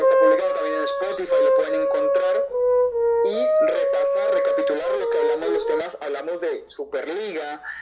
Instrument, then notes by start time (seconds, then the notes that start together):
horn
0.00 C5
0.39 C#5
1.27 C5
1.65 C#5
2.50 B4
2.91 A#4
3.32 D#5
3.74 C#5
4.80 C5
4.99 A#4
5.41 G#4
5.60 A#4